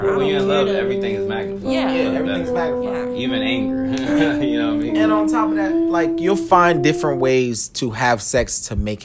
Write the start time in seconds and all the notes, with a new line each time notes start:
0.00 G3
1.64 C4
2.45 B3
3.23 C4
4.05 D4
4.87 D#4
5.67 E4
6.51 F4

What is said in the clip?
I Yeah, don't when you're in love, to, everything is magnified. Yeah. For yeah, everything's magnified. Yeah. Even anger. you know what I mean? And on top of that, like you'll find different ways to have sex to make